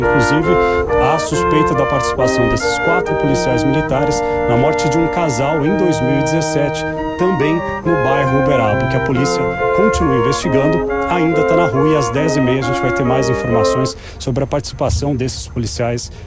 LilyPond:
<<
  \new Staff \with { instrumentName = "trumpet" } { \time 4/4 \tempo 4 = 138 ais'4 f''4 d''4 c''4 | d''4 dis''4 f''4 g''4~ | g''4 f''2.~ | f''4 g''2. |
ais''2 gis''4 g''8 f''8 | g''4 f''2 cis''4 | dis''4 f''2 cis''4 | dis''4 f''4 dis''2 | }
  \new Staff \with { instrumentName = "horn" } { \time 4/4 f'2 ais'4 a'4 | ais'4 g'4 ais'2~ | ais'1~ | ais'1~ |
ais'4 dis''8 cis''8 c''2~ | c''8 ais'8 a'4 c''4 ais'4 | gis'4. ais'8 c''4 ais'4 | gis'8 fis'8 f'4 ais'4 c''4 | }
  \new Staff \with { instrumentName = "trombone" } { \time 4/4 d'4 c'4 d'8 dis'8 f'4~ | f'4 dis'4 d'4 dis'4~ | dis'4 d'2.~ | d'4 dis'2.~ |
dis'8 f'8 g'4 f'2 | e'4 c'4 f'2 | dis'4 cis'4 c'4 f'4 | dis'4 cis'2 c'4 | }
  \new Staff \with { instrumentName = "tuba" } { \time 4/4 ais4 a4 ais4 f4 | ais4 c'4 ais8 gis8 g8 f8 | dis4 ais2.~ | ais4 dis2. |
dis'4 g4 gis8 ais8 c'4 | c4 f4 a4 ais4 | c'4 cis'4 a4 ais4 | c'4 cis'4 g4 a4 | }
>>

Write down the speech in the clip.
Inclusive, há suspeita da participação desses quatro policiais militares na morte de um casal em 2017, também no bairro Uberaba, que a polícia continua investigando ainda está na rua e às 10h30 a gente vai ter mais informações sobre a participação desses policiais